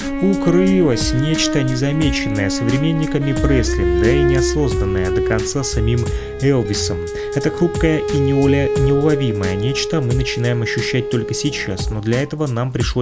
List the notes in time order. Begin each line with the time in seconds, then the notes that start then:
0.00 C#4
0.89 D#4
1.83 C#4
3.21 D#4
3.65 F4
4.60 F#4
5.55 G#4